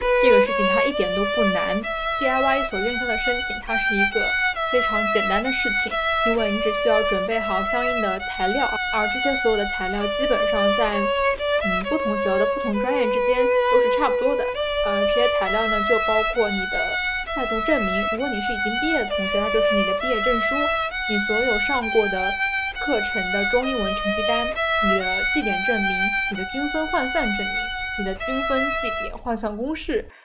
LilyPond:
\new Staff \with { instrumentName = "violin" } { \time 4/4 \tempo 4 = 66 b'8 cis''8 d''4 e''4 fis''4 | g''8 fis''8 e''4 fis''8 e''8 d''4 | e''4 fis''2 d''4 | cis''8 d''16 e''16 cis''4 b'2 |
d''4 e''4 fis''4 e''4 | fis''4 d''4 e''4 fis''4 | g''4 fis''4 dis''4 e''8 fis''8 | g''4 fis''2 e''4 | }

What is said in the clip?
这个事情它一点都不难。DIY 一所院校的申请，它是一个 非常简单的事情，因为你只需要准备好相应的材料，而这些所有的材料基本上在。嗯，不同学校的不同专业之间都是差不多的。呃，这些材料呢，就包括你的在读证明，如果你是已经毕业的同学，那就是你的毕业证书，你所有上过的课程的中英文成绩单，你的绩点证明，你的均分换算证明，你的均分绩点换算公式，